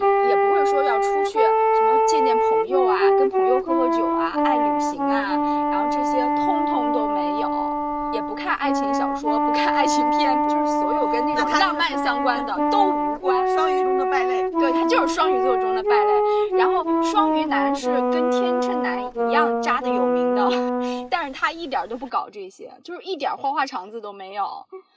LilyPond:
\new Staff \with { instrumentName = "saxophone" } { \time 4/4 \tempo 4 = 91 g'2 a'2 | fis'8 g'8 fis'8 e'4 d'4 cis'8 | d'1~ | d'4 cis'4 d'2~ |
d'2 cis'4 d'4 | fis'2 e'4 fis'4 | gis'4 fis'8 e'8 dis'8 cis'8 b4~ | b4 ais4 b2 | }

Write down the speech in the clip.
也不会说要出去什么见见朋友啊，跟朋友喝喝酒啊，爱旅行啊，然后这些通通都没有。也不看爱情小说，不看爱情片，就是所有跟那种浪漫相关的都无关。双鱼中的败类，对他就是双鱼座中的败类。然后双鱼男是跟天秤男一样渣的有名的，但是他一点都不搞这些，就是一点花花肠子都没有。